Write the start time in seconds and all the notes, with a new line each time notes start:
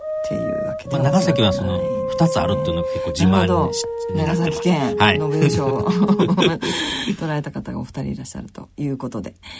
0.00 D#5
0.84 C#5
1.62 C5
3.22 A#4
4.77 G#4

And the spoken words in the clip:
っていうわけで、まあ、長崎はその2つあるっていうのが結構自慢にし長崎県ノーベル賞を取られた方がお二人いらっしゃるということで。